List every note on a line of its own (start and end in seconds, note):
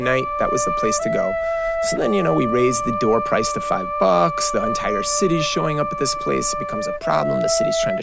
0.00 0.99 D5
0.99 1.99 E5
2.00 7.00 D5
7.00 8.00 E5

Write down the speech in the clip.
night, that was the place to go. So then, you know, we raised the door price to five bucks. The entire city's showing up at this place. It becomes a problem. The city's trying to